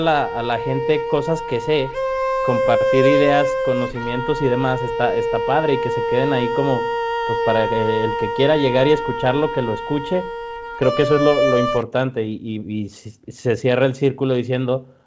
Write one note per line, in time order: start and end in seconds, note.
0.00 1.94 A#4
1.94 3.90 C5
3.94 10.81 A#4
10.81 11.79 D5